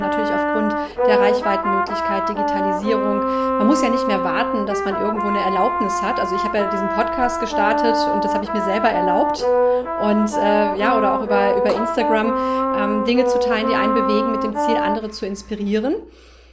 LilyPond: \new Staff \with { instrumentName = "trombone" } { \time 4/4 \tempo 4 = 128 d'2 b4 e'8 f'8 | e'4 d'4 c'2~ | c'2 g'8 e'8 f'4~ | f'2 e'2 |
d'2 e'4 d'4 | b4 e'4 d'4 c'4 | b4 e'8 d'8 c'2 | b4 c'2 d'4 | }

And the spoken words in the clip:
Natürlich aufgrund der Reichweitenmöglichkeit, Digitalisierung. Man muss ja nicht mehr warten, dass man irgendwo eine Erlaubnis hat. Also ich habe ja diesen Podcast gestartet und das habe ich mir selber erlaubt und äh, ja oder auch über über Instagram ähm, Dinge zu teilen, die einen bewegen, mit dem Ziel, andere zu inspirieren.